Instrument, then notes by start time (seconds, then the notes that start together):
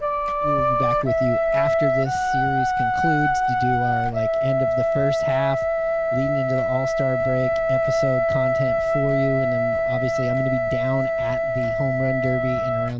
flute
0.00 D5
1.04 E5
2.04 F#5
4.12 E5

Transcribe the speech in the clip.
we will be back with you after this series concludes to do our like end of the first half leading into the All Star break episode content for you. And then obviously, I'm going to be down at the Home Run Derby and around